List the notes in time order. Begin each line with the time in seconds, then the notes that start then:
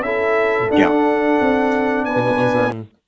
0.00 C#4 E4 A4 E5
0.69 D4 F#5
1.40 C4
2.04 B3 B4 G#5